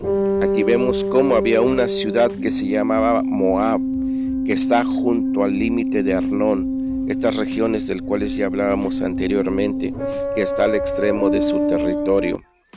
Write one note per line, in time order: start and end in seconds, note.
0.02 2.36 G3
2.36 9.98 C4
9.98 11.16 C#4
11.16 12.34 D4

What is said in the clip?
Aquí vemos cómo había una ciudad que se llamaba Moab que está junto al límite de Arnón, estas regiones del cuales ya hablábamos anteriormente, que está al extremo de su territorio.